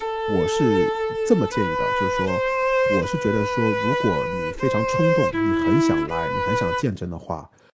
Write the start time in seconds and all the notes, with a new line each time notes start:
0.00 A4
1.51 B4
2.27 C5
3.02 B4
4.58 C5
5.32 E4
6.09 B4